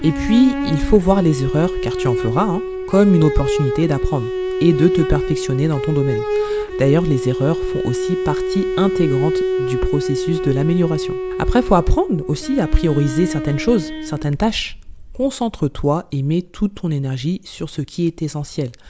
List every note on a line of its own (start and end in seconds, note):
0.00 0.95 C#4
1.01 2.90 F#4
2.90 3.81 G#4
3.81 5.71 F#4
5.72 6.68 G#4
6.68 12.40 F#4
12.40 14.30 D#4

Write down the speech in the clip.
Et puis, il faut voir les erreurs, car tu en feras, hein, comme une opportunité d'apprendre et de te perfectionner dans ton domaine. D'ailleurs, les erreurs font aussi partie intégrante du processus de l'amélioration. Après, il faut apprendre aussi à prioriser certaines choses, certaines tâches. Concentre-toi et mets toute ton énergie sur ce qui est essentiel